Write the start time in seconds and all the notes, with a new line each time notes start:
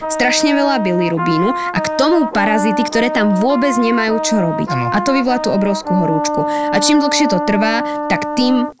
0.01 D#4
1.17 F4
1.74 D#4
2.34 D4
2.91 D#4
3.48 F4
4.09 D#4
4.67 F4
5.26 D#4
5.84 D4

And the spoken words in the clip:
strašne veľa bilirubínu a k tomu parazity, ktoré tam vôbec nemajú čo robiť. Áno. A to vyvolá tú obrovskú horúčku. A čím dlhšie to trvá, tak tým